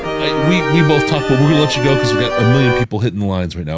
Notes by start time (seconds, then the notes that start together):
0.00 D#3 G4 A#4 D#5
0.59 D#4 G5
1.15 D4 D#5 A5
1.42 C4
1.73 D4 F#4 D5
2.28 B3 G4 G5
2.58 F#4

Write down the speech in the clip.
I, we we both talked, but we're gonna let you go because we got a million people hitting the lines right now.